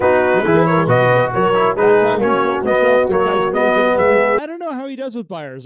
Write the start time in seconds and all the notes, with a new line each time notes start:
0.00 B3 D#4 F#4 B4
0.44 E3 E4 G#4
0.65 A#4 C#5
0.85 B2 F#4 B4 D#5
1.33 F#3 A#4 C#5
1.54 E4
1.75 G#3 D#4 G#4 B4
2.17 A#3 C#4 F#4 C#5
2.64 B3 D#5
3.09 F#3 A#3 C#5
3.52 B3 D#5
3.97 G#3 G#4 E5